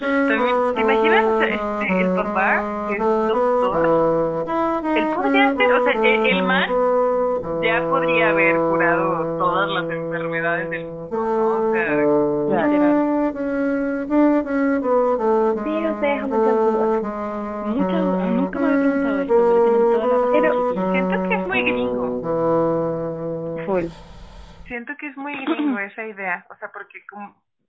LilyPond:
\new Staff \with { instrumentName = "bassoon" } { \time 4/4 \tempo 4 = 81 cis'8 b8 a4 gis8 fis8 gis4 | a8 b8 e4 e'8 dis'8 cis'8 b8 | a8 fis8 b4 e2~ | e2. a4 |
d4 d'4 cis'4 d'8 cis'8 | b8 a8 gis4 a4 gis4 | fis4 cis'4 ais4 b4 | fis4 b,4 e2 | }